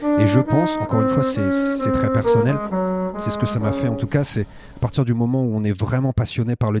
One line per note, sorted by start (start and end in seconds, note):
0.00 0.45 D4
0.46 0.89 D#4
0.89 1.34 C4
1.34 1.78 C#4
1.78 2.22 C4
2.23 2.45 A#3
2.47 2.69 G#3
2.70 3.12 F#3
3.12 3.57 G#3
3.58 4.03 C#3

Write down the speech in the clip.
Et je pense, encore une fois, c'est très personnel. C'est ce que ça m'a fait. En tout cas, c'est à partir du moment où on est vraiment passionné par le